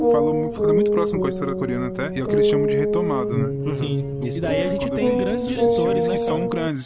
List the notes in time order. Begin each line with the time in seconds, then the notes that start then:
0.00 A#3
0.56 G#3
1.13 F#3
2.26 G#3
3.31 C#3
4.46 C#4
5.00 B3
5.57 A#3